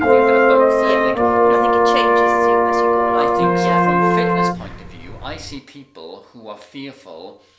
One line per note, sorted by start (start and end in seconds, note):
0.00 1.14 A3
0.00 1.18 C4
0.00 1.16 C5
0.00 0.57 F5
0.58 1.15 D#5
1.14 3.38 A#3
1.14 4.58 F4
1.14 3.98 A#4
1.14 3.42 D5
3.38 4.51 F3
3.38 4.55 C5
3.98 4.54 A4